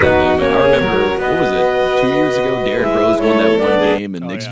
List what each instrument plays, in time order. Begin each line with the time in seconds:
0.00 double bass B3, horn D#4, violin F#4, clarinet B4
0.37 double bass A#3, horn C#4, clarinet C#5
0.61 violin G#4
0.79 double bass F#3, horn F#4, violin A#4
1.17 double bass B3, violin B4, clarinet D#5
2.80 double bass G#3, horn E4, clarinet E5
3.19 double bass A3, violin A4, clarinet C#5
3.58 double bass B3, horn D4, clarinet D5
3.78 violin G#4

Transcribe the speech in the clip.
that moment. I remember what was it two years ago? Derrick Rose won that one game, and Oh, Knicks yeah.